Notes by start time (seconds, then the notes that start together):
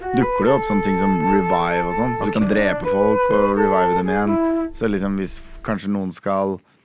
0.00 F#4
0.21 B4
0.45 A4
2.37 D4
2.83 B4
3.55 A4
4.03 G#4
4.26 E4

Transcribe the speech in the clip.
dukker det opp sånne ting som revive og sånn. Så okay. du kan drepe folk og revive dem igjen. Så liksom hvis kanskje noen skal